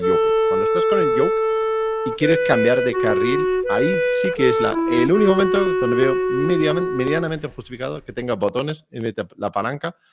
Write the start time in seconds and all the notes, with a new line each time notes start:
0.00 A4
2.19 B4
2.91 F#4
3.63 B4
4.36 A4
4.71 E4
5.10 F#4